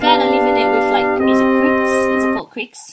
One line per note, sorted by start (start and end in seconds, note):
0.00 1.17 B3
0.00 1.20 D4
0.00 2.40 G4
0.00 1.19 F5
1.17 2.37 C4
1.17 2.40 C4
1.17 2.39 D#5